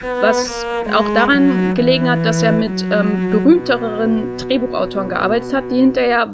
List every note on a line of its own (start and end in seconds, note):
0.02 0.46 B3
0.46 0.85 A#3
0.85 1.30 G#3
1.33 1.76 F#3
1.76 2.64 E3
2.65 3.53 F#3
3.53 6.16 B2